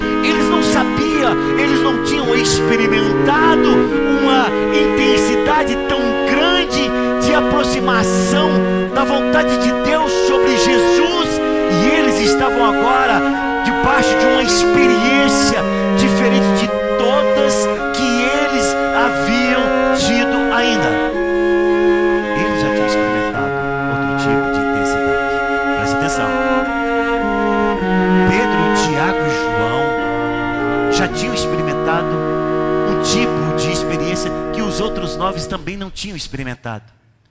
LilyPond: <<
  \new Staff \with { instrumentName = "clarinet" } { \time 4/4 \tempo 4 = 54 gis'2 g'4 gis'8 ais'8 | b'4 cis''4 dis''4 cis''4 | dis''4 cis''4 dis''4 f''4 | fis''4 f''4 dis''2 |
f''2 fis''4 gis''4~ | gis''8 fis''8 f''2.~ | f''4 fis''4 f''2 | dis''1 | }
  \new Staff \with { instrumentName = "violin" } { \time 4/4 dis'4 e'4 dis'2 | gis'4 fis'2.~ | fis'4 ais'4 gis'2 | ais'8 c''8 cis''2 c''4 |
cis''1 | c''4 gis'2. | ais'2.~ ais'8 gis'8 | fis'1 | }
  \new Staff \with { instrumentName = "viola" } { \time 4/4 b4 ais2 b8 cis'8 | dis'4 cis'4 b4 ais4 | b4 fis'8 f'8 dis'4 cis'4~ | cis'8 dis'8 f'8 cis'8 ais'4 gis'4~ |
gis'2 cis'8 dis'8 f'4 | dis'4 cis'2.~ | cis'4 dis'2 d'4 | ais1 | }
  \new Staff \with { instrumentName = "cello" } { \time 4/4 gis4 cis4 dis8 cis8 b,8 gis8~ | gis4 ais4 b4 fis4 | b4 ais4 c'4 cis'4 | ais4 gis4 g4 gis4 |
cis'4. c'8 ais4 gis4~ | gis4 cis4 cis'4. c'8 | ais8 gis8 fis8 gis8 ais4 ais,4 | dis1 | }
>>